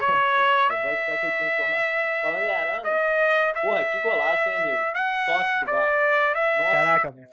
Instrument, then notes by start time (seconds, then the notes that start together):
trumpet
0.00 C#5
0.69 E5
2.83 D#5
3.55 E5
4.94 F#5
5.66 D5
6.34 E5